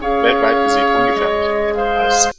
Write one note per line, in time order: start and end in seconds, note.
0.00 1.15 C#4
0.00 2.31 G#4
0.00 1.74 C#5
0.00 1.15 F5
1.15 2.31 G#3
1.15 1.73 D#5
1.74 2.31 C5
1.74 2.31 F5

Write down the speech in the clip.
weltweit gesehen ungefährlicher als